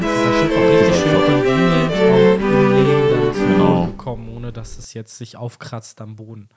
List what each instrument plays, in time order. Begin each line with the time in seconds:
0.00 cello G#3, viola E4, violin B4 E5
0.46 cello A3, violin A4 C5
0.95 cello B3, viola D4, violin G4 D5
1.44 cello C4, viola C4, violin E5
1.67 viola B3
1.89 cello F#3, viola A3, violin A4 D5
2.13 violin C5
2.37 cello G3, viola B3, violin G4 B4
2.76 viola C4
2.84 cello D3, viola D4, violin A4
3.10 viola A3, violin F#4
3.32 cello G3, viola B3, violin D4 G4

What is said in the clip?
Das Mhm. Und das Schiff auch richtig schön Shot. convenient, auch im Leben dann zur Genau. Ruhe gekommen, ohne dass es jetzt sich aufkratzt am Boden.